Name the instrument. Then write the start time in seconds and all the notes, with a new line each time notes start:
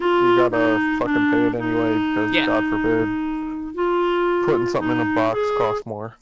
clarinet
0.00 F4
0.50 D#4
1.03 D4
1.57 D#4
3.74 F4
4.77 D#4
5.30 G#4